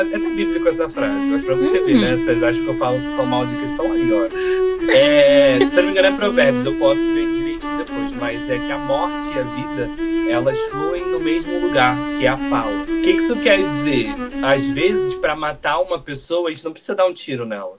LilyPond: \new Staff \with { instrumentName = "viola" } { \time 4/4 \tempo 4 = 126 e'2 cis'4 fis'4 | e'2 d'2 | e'4 fis'4 e'8 d'8 cis'4 | d'8 cis'8 b4 e'2 |
d'8 cis'8 b16 cis'16 d'2~ d'8~ | d'4 e'4 a'8 g'8 fis'8 e'8 | d'2 cis'8 d'8 e'4 | d'4. cis'16 b16 cis'4 fis'4 | }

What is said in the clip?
até bíblico essa frase, é para você uhum. ver, né? Vocês acham que eu falo só mal de cristão aí, ó. É, se eu não me engano é provérbios, eu posso ver direitinho depois, mas é que a morte e a vida elas fluem no mesmo lugar, que é a fala. O que isso quer dizer? Às vezes, para matar uma pessoa, a gente não precisa dar um tiro nela.